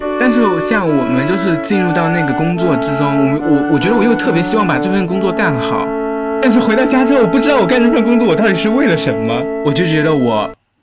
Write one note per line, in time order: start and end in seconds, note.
0.00 0.85 D4
0.00 0.82 F#4
0.00 10.54 A4
0.00 0.82 D5
0.82 1.70 C#4
0.82 1.67 E4
0.82 1.69 E5
1.69 2.54 D4
1.69 2.53 F#5
2.54 3.38 A3
2.54 3.36 C#4
2.54 3.37 E5
3.36 3.78 D3
3.36 5.05 D4
3.36 5.07 F#5
3.78 4.20 E3
4.22 4.64 F#3
4.68 5.06 D3
5.06 10.54 A3
5.06 10.54 C#4
5.06 10.54 E5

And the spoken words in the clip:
但是像我们就是进入到那个工作之中，我们我我觉得我又特别希望把这份工作干好。但是回到家之后，我不知道我干这份工作我到底是为了什么。我就觉得我